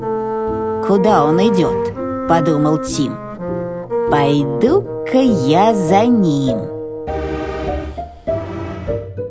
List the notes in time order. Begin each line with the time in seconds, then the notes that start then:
0.00 A3
0.94 A#3
1.94 C4
2.91 G#3
3.37 F3
3.89 A#3
4.35 A#2
4.83 D#3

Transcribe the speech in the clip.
«Куда он идет?»– подумал Тим. «Пойду-ка я за ним».